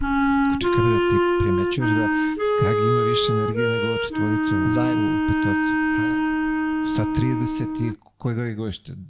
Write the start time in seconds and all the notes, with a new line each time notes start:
0.01 C#4
0.60 F4
1.78 D#4
2.36 G#4
3.54 A#4
4.10 D#4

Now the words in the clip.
Ko čekaj bre, da ti primećuješ da Gagi ima više energije nego ova četvorica u, Zajedno. u, u petorci. Sa 30 i koje Gagi godište?